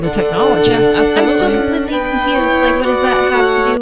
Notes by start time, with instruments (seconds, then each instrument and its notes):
0.00 bassoon D3, viola D4 A4, violin F#5
0.95 bassoon D4
1.41 bassoon C#4
1.87 bassoon B3, viola B4, violin G5
2.34 viola E4 C#5
2.81 viola F#4 D5, violin F#5
3.31 bassoon A3, viola C#5